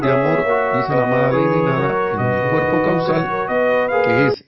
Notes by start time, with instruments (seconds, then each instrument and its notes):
0.00 tuba C#4, trombone G#4, horn C#5, trumpet E5
0.22 tuba B3
0.44 tuba A#3, trombone F#4
0.89 tuba B3, horn B4, trumpet D#5
1.30 tuba E3, trombone G#4, trumpet C#5
1.75 tuba F#3, trombone F#4, horn A#4
2.17 tuba B2, horn B4, trumpet D#5
2.41 tuba C#3
2.63 tuba D#3
2.83 tuba E3
3.05 tuba F#3, trumpet C#5
3.29 horn A#4
3.47 tuba B3, horn B4, trumpet D#5
3.88 tuba A#3, trombone G#4, trumpet F5
4.14 tuba G#3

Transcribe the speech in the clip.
de amor, dice la amada Lady Nada, en mi cuerpo causal, que es